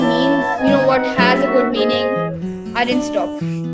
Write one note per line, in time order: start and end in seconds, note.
0.00 0.58 C#4
0.00 0.59 E4
0.00 0.57 C#5
0.00 0.57 A5
0.57 1.15 C4
0.57 1.16 D#4
0.57 1.14 D#5
0.57 0.86 G#5
0.89 1.15 F#5
1.15 1.71 C#4
1.15 1.44 E4
1.15 1.46 G#4
1.15 1.73 E5
1.45 1.74 F#4
1.45 1.73 A#4
1.71 2.29 G#3
1.71 2.33 G#4
1.71 2.31 C5
1.71 2.34 D#5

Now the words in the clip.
means, you know, what has a good meaning. I didn't stop.